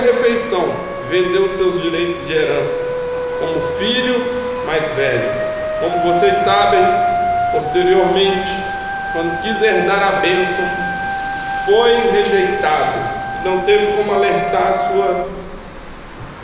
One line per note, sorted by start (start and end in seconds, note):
0.00 2.34 C#5
2.34 4.69 B4
4.70 5.88 D#5
5.88 7.60 F5
7.60 8.19 F#5
8.22 14.09 G5
14.09 15.26 F5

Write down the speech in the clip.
refeição vendeu seus direitos de herança, como filho mais velho. Como vocês sabem, posteriormente, quando quis herdar a bênção, foi rejeitado, não teve como alertar a sua